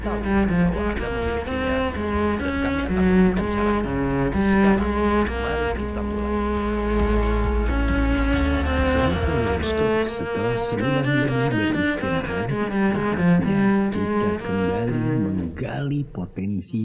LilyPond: \new Staff \with { instrumentName = "cello" } { \time 4/4 \tempo 4 = 125 gis8 g8 f8 gis8 ais4 c'4 | gis4 cis'4 fis4 gis4 | cis4 g4 gis4 ais4 | gis1 |
cis'2 c'4 ais4 | a4 ais4. c'8 d'8 ais8 | dis'8 d'8 c'8 ais8 gis8 g8 gis8 f8 | g4 gis4 ais4 dis4 | }